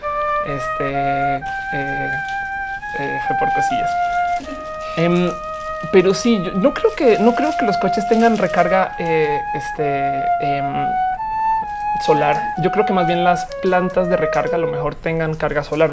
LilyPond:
\new Staff \with { instrumentName = "flute" } { \time 4/4 \tempo 4 = 129 d''4 dis''4 f''4 g''4~ | g''2 gis''4 g''4 | f''4. dis''2~ dis''8~ | dis''2. f''4~ |
f''2 dis''4 gis''4~ | gis''4 f''2 fis''4 | a''4 gis''2 fis''4~ | fis''4 cis''4 dis''4 b'4 | }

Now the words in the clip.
Este eh, fue por cosillas. Em, pero sí, yo no creo que no creo que los coches tengan recarga. Eh, este em, solar. Yo creo que más bien las plantas de recarga a lo mejor tengan carga solar.